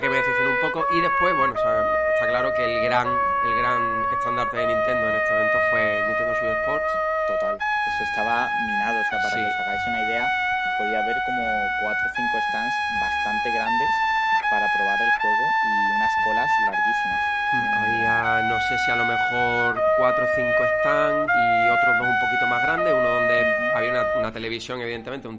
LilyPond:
\new Staff \with { instrumentName = "trumpet" } { \time 4/4 \tempo 4 = 79 b'4 cis''4 dis''2 | cis''2 dis''2~ | dis''2 gis''2 | fis''1 |
gis''2 a''4 gis''4 | a''2 gis''2 | fis''2 dis''2 | f''4 fis''4 dis''2 | }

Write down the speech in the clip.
que me decepcionó un poco. Y después, bueno, está claro que el gran, el gran estandarte de Nintendo en este evento fue Nintendo Switch Sports. Total, eso estaba minado. O sea, para que os hagáis una idea, podía haber como cuatro o cinco stands bastante grandes para probar el juego y unas colas larguísimas. Hmm, había, no sé si a lo mejor cuatro o cinco stands y otros dos un poquito más grandes, uno donde había una, televisión, evidentemente, un